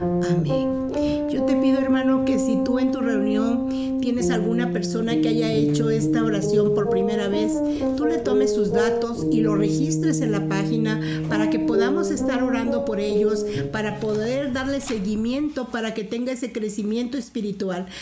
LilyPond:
\new Staff \with { instrumentName = "tuba" } { \time 4/4 \tempo 4 = 133 f4 c'4 d'4 c'4~ | c'1~ | c'4~ c'16 f2 dis8.~ | dis16 d4 dis4 gis4 ais8.~ |
ais16 dis'8 d'8 c'8 ais8 gis4 ais8.~ | ais16 dis2.~ dis8.~ | dis4 dis'4 g4 c'4 | cis'4 gis4 cis2 | }